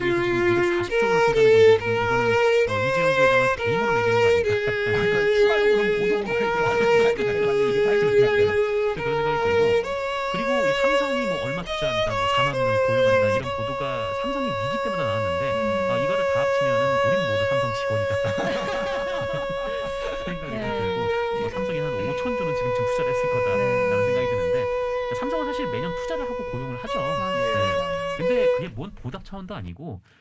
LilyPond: \new Staff \with { instrumentName = "violin" } { \time 4/4 \tempo 4 = 67 f'4 ais'8 a'8 ais'4 c''4 | ais'4 gis'2 ais'4 | gis'2 ais'4 cis''4~ | cis''4 dis''8 cis''8 c''4 cis''4~ |
cis''1~ | cis''2. ais'4 | b'1~ | b'2 cis''4. b'8 | }